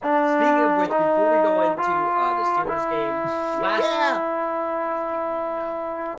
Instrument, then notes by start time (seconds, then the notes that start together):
trombone
0.02 D4
0.89 D#4
1.77 F4
2.67 E4